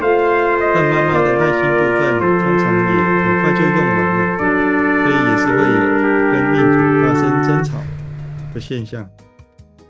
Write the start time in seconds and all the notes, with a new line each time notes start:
0.00 A3 F4 C5 F5
0.59 D#5
1.11 A#3 D5
1.40 A#4
2.20 F3 A4 C5
4.38 F#3 D4 D5
5.48 G3 A#4
6.02 G4
6.56 D3 A4
7.14 F#4